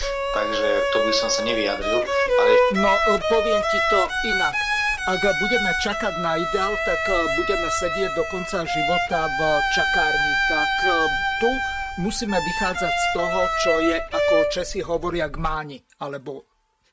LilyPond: \new Staff \with { instrumentName = "violin" } { \time 4/4 \tempo 4 = 132 cis''1 | dis''8 cis''8 b'4 e''4 dis''4 | e''4 fis''4 gis''4 fis''4~ | fis''4 e''2.~ |
e''2. f''4 | g''1~ | g''2. a''4 | f''4 e''2 d''4 | }